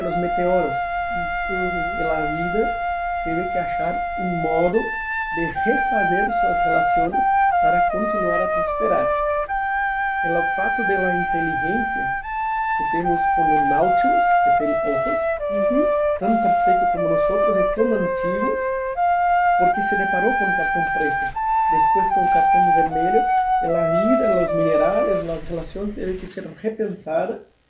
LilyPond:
\new Staff \with { instrumentName = "flute" } { \time 4/4 \tempo 4 = 76 f''1~ | f''2 a''4 g''4 | f''4 g''8 f''8 dis''4 d''4 | g''2.~ g''8 a''8~ |
a''8 g''4 f''4 e''4 d''8~ | d''8 f''4 d''4 c''4. | f''4 g''2 a''4 | g''4 fis''4 e''4 d''4 | }